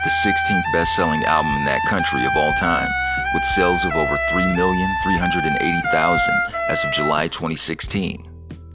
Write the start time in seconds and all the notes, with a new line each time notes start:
0.00 G5
0.64 A5
1.98 G5
2.63 F#5
3.25 G5
3.90 E5
4.54 A5
5.21 G5
5.83 F5
6.52 E5